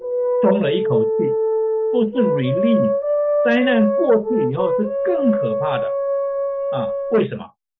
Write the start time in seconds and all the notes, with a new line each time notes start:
0.00 B4
0.61 A4
2.12 B4
2.41 C#5
3.02 D5
3.59 C#5
4.22 A4
4.55 B4
4.83 C#5